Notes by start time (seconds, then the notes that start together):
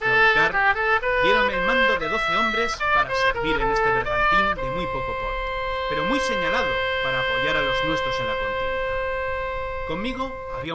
0.00 A4
0.52 G4
0.74 A4
1.01 B4
1.51 C5
2.00 E5
2.79 D5
3.08 C5
3.34 A#4
3.59 A4
4.04 D5
4.56 C5